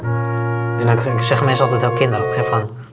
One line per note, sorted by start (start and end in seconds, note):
0.00 1.58 A#2
0.00 1.06 C#4
0.00 1.05 F4
0.00 1.07 A#4
1.06 2.10 F4
1.06 2.11 A#4
1.06 2.11 C#5
1.60 2.12 A#3
2.10 2.62 A3
2.10 2.62 F#4
2.10 2.62 C5
2.10 2.62 D#5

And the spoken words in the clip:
en dan k- zeggen mensen altijd heel kinderachtig van,